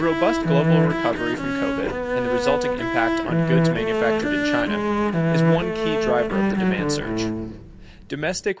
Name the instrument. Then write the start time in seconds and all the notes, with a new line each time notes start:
cello
0.00 E4
0.45 E3
0.91 E4
1.16 D#4
1.37 C#4
1.90 B3
2.78 E4
3.29 E3
3.76 A3
4.22 D4
4.66 G#3
5.13 E3
5.59 A3
6.31 G3
6.55 F#3
6.78 D3
7.03 A2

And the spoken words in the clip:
robust global recovery from COVID and the resulting impact on goods manufactured in China is one key driver of the demand surge. Domestic